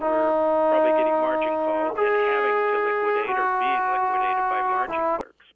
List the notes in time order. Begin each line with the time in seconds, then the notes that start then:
0.00 D#4
1.96 G#4
3.27 F#4
4.88 E4